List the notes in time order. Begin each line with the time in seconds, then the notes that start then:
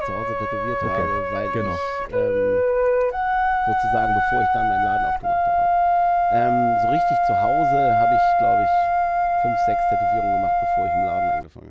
0.00 C#5
2.11 B4
3.11 F#5
5.22 F5